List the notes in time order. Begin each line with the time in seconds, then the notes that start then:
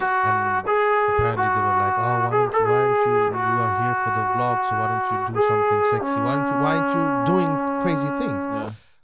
0.00 F#4
0.66 G#4
1.36 F#4
2.31 G#4
2.52 A4
2.65 G#4
3.32 F#4
5.35 G#4
6.00 C#4